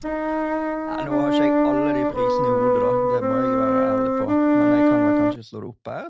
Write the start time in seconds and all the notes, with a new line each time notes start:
0.03 D#4
1.08 D4
2.13 B3
3.19 C4
4.27 D4